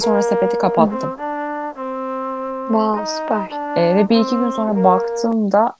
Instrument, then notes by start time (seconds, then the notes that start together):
trombone
0.00 A#3
0.90 C4
1.17 D4
1.75 C4
2.94 D#4
3.50 D4
4.13 C4
4.72 A#3